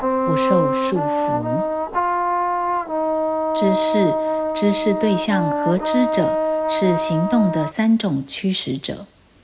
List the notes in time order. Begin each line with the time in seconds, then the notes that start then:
0.00 C4
0.94 D4
1.41 D#4
1.94 F4
2.87 D#4
5.28 D4
5.79 D#4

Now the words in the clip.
不受束缚。知识、知识对象和知者是行动的三种驱使者，